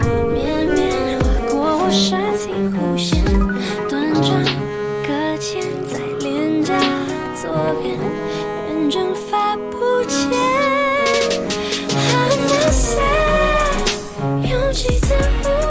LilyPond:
\new Staff \with { instrumentName = "double bass" } { \time 4/4 \tempo 4 = 131 ais4 dis'8 d'8 c'4 ais8 gis8 | g4 gis8 g8 f4 g4 | gis4 cis4 gis2~ | gis2~ gis8 cis'4 dis'8~ |
dis'8 dis4 gis2~ gis8~ | gis2 cis'4 c'4 | ais4 gis4 cis4 cis'8 c'8 | ais8 gis8 fis4 gis4 cis4 | }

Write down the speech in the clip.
绵绵划过我身体弧线。短暂搁浅在脸颊左边，变成发不见。I'm not sad，勇气的屋